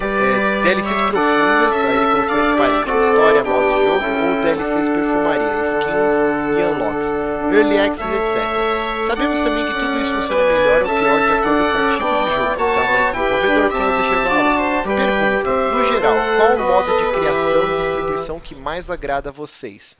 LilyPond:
<<
  \new Staff \with { instrumentName = "oboe" } { \time 4/4 \tempo 4 = 105 d''4. e''8 fis''4 e''4 | f''8 e''8 d''4 g''2 | fis''1~ | fis''2 e''2 |
fis''2 gis''4 a''4 | fis''4 g''4 a''4 g''4 | a''2 g''4 e''4 | fis''4 dis''4 e''2 | }
  \new Staff \with { instrumentName = "viola" } { \time 4/4 b'4. cis''8 d''4 e''4 | d''4 a'4 g'4 a'4~ | a'1~ | a'2 cis''2 |
d''2. e''4 | d''2 cis''4 b'4 | e''4 d''8 c''8 b'4 c''4~ | c''4 b'2. | }
  \new Staff \with { instrumentName = "trombone" } { \time 4/4 g'2 a'2~ | a'8 g'8 fis'8 e'8 d'4 e'4 | d'1~ | d'2 a'2~ |
a'2 b'4 a'4~ | a'4 d'8 e'8 fis'4 g'4~ | g'4 fis'4 g'2 | a'4 fis'8 a'8 g'2 | }
  \new Staff \with { instrumentName = "bassoon" } { \time 4/4 g2 d'4 cis'4 | d'4 c'4 b4 cis'4 | d'2 d2~ | d4 d'4 a2 |
d'4 cis'4 b4 cis'4 | d'8 cis'8 b4 ais8 b8 e'8 d'8 | c'4 d'4 g4 c'8 b8 | a4 b4 e2 | }
>>